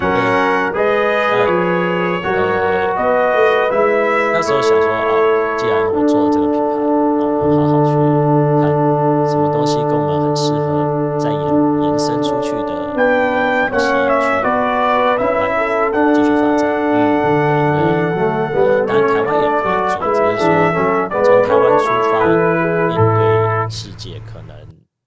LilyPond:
<<
  \new Staff \with { instrumentName = "trumpet" } { \time 4/4 \tempo 4 = 81 fis''4 dis''4 cis''2 | dis''4 e''4 cis''2 | fis''1~ | fis''1~ |
fis''4. g''4 fis''8 e''8 d''8~ | d''8 e''4 fis''2~ fis''8~ | fis''4. cis''8 d''4 e''4~ | e''8 d''8 cis''4 b'4 a'4 | }
  \new Staff \with { instrumentName = "horn" } { \time 4/4 ais'4 b'2 ais'4 | b'2 a'2~ | a'1~ | a'1~ |
a'4. b'4 cis''4 b'8~ | b'4 a'2.~ | a'2. b'8 gis'8 | a'8 b'4 a'4 gis'8 a'4 | }
  \new Staff \with { instrumentName = "trombone" } { \time 4/4 cis'4 gis'2 fis'4~ | fis'4 e'2. | d'1~ | d'1~ |
d'2~ d'8 cis'4 fis'8~ | fis'8 e'4 d'2~ d'8~ | d'8 a8 b8 cis'8 d'8 fis'8 e'8 d'8 | cis'8 b8 cis'16 d'16 e'2~ e'8 | }
  \new Staff \with { instrumentName = "tuba" } { \time 4/4 fis4 gis4 f4 fis4 | b8 a8 gis4 a2 | d'2 d2~ | d2.~ d8 d'8~ |
d'8 cis'4 b4 ais4 b8~ | b8 cis'4 d'4.~ d'16 d8. | e8 fis8 g8 a4 fis8 gis8 e8 | fis8 gis8 a4 e4 a,4 | }
>>